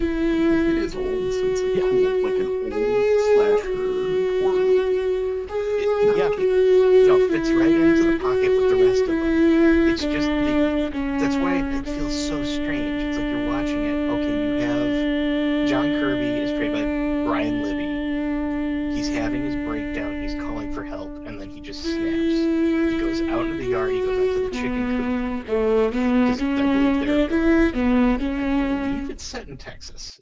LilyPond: \new Staff \with { instrumentName = "viola" } { \time 4/4 \tempo 4 = 66 e'4 fis'2 gis'4 | fis'2 gis'4 fis'4 | e'4 fis'4 e'4 d'4 | cis'4 d'2.~ |
d'1~ | d'1 | e'2 fis'4 b4 | a8 b8 cis'8. d'16 e'8 b8 cis'4 | }